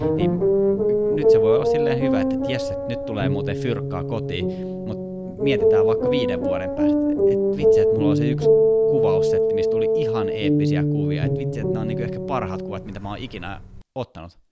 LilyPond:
\new Staff \with { instrumentName = "tuba" } { \time 4/4 \tempo 4 = 150 dis8 f8 g4 gis4 a4 | ais4 c'4 cis'2 | cis2. fis4~ | fis4. gis8 a4 b4 |
cis'4 d'4 g4 a4 | d4 a2.~ | a2 d2 | cis4 fis2. | }